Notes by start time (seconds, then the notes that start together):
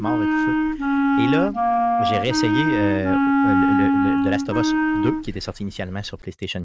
0.00 D#4
0.77 C#4
1.52 A#3
2.26 D#4
3.00 C#4
4.47 D#4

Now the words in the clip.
mort et tout ça. Et là, j'ai réessayé euh, le, The Last of Us 2, qui était sorti initialement sur PlayStation